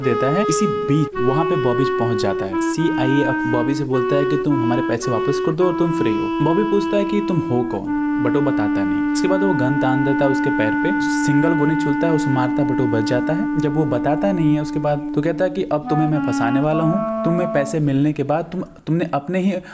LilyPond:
\new Staff \with { instrumentName = "clarinet" } { \time 4/4 \tempo 4 = 108 gis'2 fis'2~ | fis'8 e'8 dis'2 fis'4 | e'4 fis'4 e'2~ | e'2 d'2~ |
d'1~ | d'1~ | d'1~ | d'8 b8 cis'4 a2 | }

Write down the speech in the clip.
देता है। इसी बीच वहाँ पे बॉबी पहुँच जाता है। सी आई ए बॉबी से बोलता है कि तुम हमारे पैसे वापस कर दो और तुम फ्री हो। बॉबी पूछता है कि तुम हो कौन? बट वो बताता नहीं। इसके बाद वो गन तान देता है उसके पैर पे, सिंगल गोली चुलता है, उसे मारता बट वो बच जाता है। जब वो बताता नहीं है उसके बाद तो कहता है कि अब तुम्हें मैं फंसाने वाला हूँ, तुम्हें पैसे मिलने के बाद तुम, तुमने अपने ही